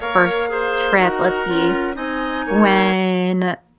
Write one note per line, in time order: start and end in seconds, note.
0.00 0.98 A#3
0.00 0.48 A#4
0.00 0.49 C#5
0.00 0.96 F5
0.48 0.97 G#4
0.48 0.98 C5
0.96 1.47 D#4
0.96 1.46 F#4
0.96 1.95 A#4
0.96 1.94 F#5
1.46 1.96 C#4
1.46 1.93 F4
1.93 2.45 C4
1.93 2.92 D#4
1.93 2.45 D#5
1.93 2.93 G#5
2.45 2.93 A#3
2.45 2.93 C#5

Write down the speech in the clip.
first trip, let's see, when